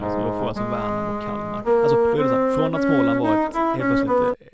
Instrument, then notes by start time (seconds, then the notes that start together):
bassoon
0.00 G#2
0.55 G#3
1.64 A#3
2.16 C4
2.72 C#4
3.22 D#4
3.53 E4
3.78 C#4
4.06 B3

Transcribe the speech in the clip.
Nej. Så då får alltså Värnamo och Kalmar. Alltså då är det så här, från att Småland var ett helt plötsligt